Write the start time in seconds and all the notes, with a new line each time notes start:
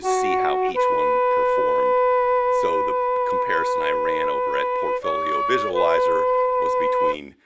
0.01 F#4
0.74 B4
5.01 C#5
5.72 B4